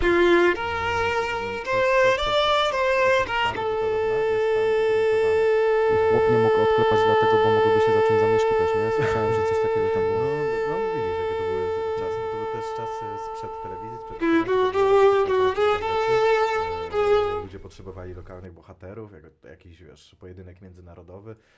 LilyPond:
\new Staff \with { instrumentName = "violin" } { \time 4/4 \tempo 4 = 110 f'4 ais'2 c''4 | d''4 c''4 ais'8 a'4.~ | a'1~ | a'1~ |
a'1~ | a'1~ | a'2 e'8 fis'8 g'4 | fis'8 gis'8 a'2 gis'4 | }